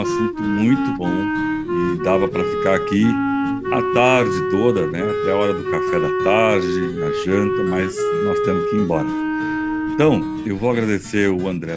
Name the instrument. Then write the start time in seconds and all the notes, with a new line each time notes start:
clarinet
0.00 F4
0.32 D#4
0.64 C#4
1.00 D#4
1.65 F4
1.96 F#4
2.30 G#4
2.98 C#4
3.61 F#4
4.96 G#4
5.61 F#4
6.92 G#4
7.26 F#4
7.92 G#4
8.88 D#4